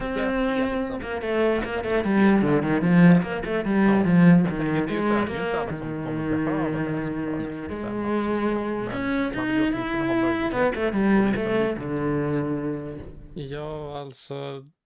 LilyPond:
\new Staff \with { instrumentName = "cello" } { \time 4/4 \tempo 4 = 148 c'2~ c'8 ais8 a4 | ais8 a8 g4 d8 dis8 f4 | ais8 a8 g4 f4 dis4 | gis4 ais4 dis2~ |
dis2. gis4~ | gis2 cis'4 dis'4 | e'2 b8 a8 g4 | a4 d2. | }